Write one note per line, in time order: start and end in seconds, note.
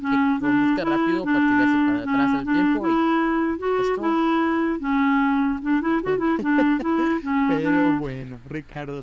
0.00 0.39 C#4
0.39 0.79 D4
0.81 1.21 E4
1.23 2.02 D4
2.02 2.42 C#4
2.43 2.79 D4
2.79 3.58 E4
3.58 3.98 F#4
3.99 4.79 E4
4.79 5.59 C#4
5.62 5.81 D4
5.81 6.01 E4
6.02 6.17 F#4
6.17 6.37 E4
6.41 6.80 D4
6.80 7.20 E4
7.21 7.60 C#4
7.60 8.00 D4